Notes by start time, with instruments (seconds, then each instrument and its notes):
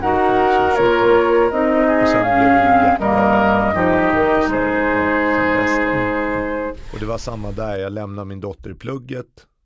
0.00 bassoon D#4, clarinet F#4, oboe A#4, flute F#5
0.75 bassoon A#3, clarinet F4, flute C#5
1.50 bassoon C4, clarinet D#4, flute D#5
1.87 oboe G#4
2.21 bassoon C#4, clarinet C#4, flute F5
2.60 clarinet C4
2.98 bassoon G3, clarinet A#3, oboe A#4, flute D#5
3.73 bassoon F3, clarinet D#4, oboe G4
4.14 bassoon D#3
4.47 bassoon G#3, oboe G#4, flute C5